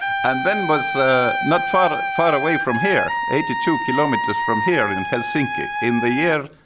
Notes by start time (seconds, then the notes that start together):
0.00 G5
2.67 G#5
3.07 A#5
4.70 G#5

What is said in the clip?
and then was uh, not far far away from here, 82 kilometers from here in Helsinki, in the year